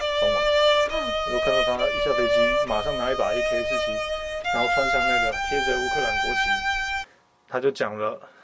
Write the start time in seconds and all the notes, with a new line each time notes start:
0.00 D5
0.89 D#5
1.78 D5
2.67 D#5
4.44 F5
5.31 G5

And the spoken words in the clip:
帮忙。嗯，那时候看到他一下飞机，马上拿一把 AK 四七，然后穿上那个贴着乌克兰国旗，他就讲了